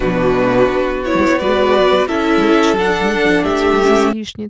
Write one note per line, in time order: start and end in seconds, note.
0.00 0.67 B2
0.00 1.03 D4
0.00 1.36 F#4
0.00 1.02 B4
0.69 2.07 B3
1.04 1.39 E4
1.04 1.38 C#5
1.38 2.07 F#4
1.38 2.08 B4
1.38 2.07 D5
2.07 2.77 C#4
2.07 2.76 E4
2.07 3.44 A4
2.07 2.76 E5
2.77 3.43 D4
2.77 3.81 D4
2.77 3.44 F#5
3.43 4.12 A3
3.43 4.12 G4
3.43 4.13 E5
3.82 4.13 C#4